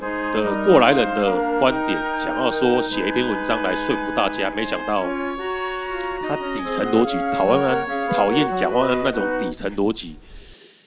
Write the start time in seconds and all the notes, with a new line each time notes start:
0.00 G#3 D#4 G#4 C5
0.41 G3 A#4 D#5
0.82 G#3 C5 F5
1.25 A#3 D4 A#4
1.67 D#4 G5
2.49 D#3
2.89 G#3 B4 G#5
4.56 C5
4.95 C#4 F4 C#5
5.37 F#4 A#5
5.89 F4
6.21 D#4 D#5
6.39 C#4
6.58 C4 G#4 G#5
6.83 F#5
7.03 C#4 C#5 F5
7.43 F#3 A#4 F#5
7.67 A#3
7.86 C#4 G#4 F5
8.06 B3
8.26 A#3 F#4 F#5
8.50 F#3
8.69 B3 B4 D#5
9.11 B2 D#4 F#4 B4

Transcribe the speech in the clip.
的过来人的观点，想要说写一篇文章来说服大家，没想到他底层逻辑，讨厌讨厌蒋万安那种底层逻辑